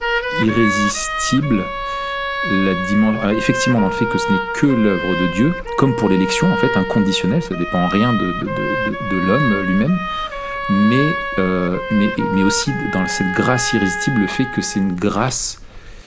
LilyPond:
\new Staff \with { instrumentName = "oboe" } { \time 4/4 \tempo 4 = 128 ais'8 b'8 cis''4 dis''4 cis''4~ | cis''2. c''4 | ais'2 c''2 | ais'1 |
dis''2 c''4 cis''4~ | cis''4 dis''4 cis''2~ | cis''4 c''4 ais'4 gis'4~ | gis'1 | }